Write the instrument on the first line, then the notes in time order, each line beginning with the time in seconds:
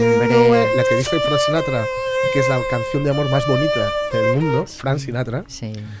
violin
0.00 A#4
0.52 C5
1.04 D5
1.55 C5
3.11 D5
4.10 C5
4.40 A#4